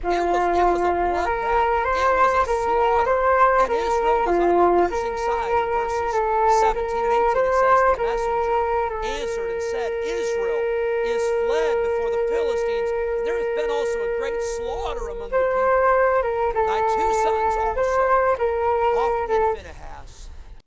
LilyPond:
\new Staff \with { instrumentName = "flute" } { \time 4/4 \tempo 4 = 98 f'2 ais'4 c''4 | ais'4 c''4 ais'4 f'4 | ais'2 a'4 ais'4 | c''4 ais'4. a'8 ais'4~ |
ais'1~ | ais'1~ | ais'4 c''4. ais'8 a'4~ | a'4 c''4 ais'4. a'8 | }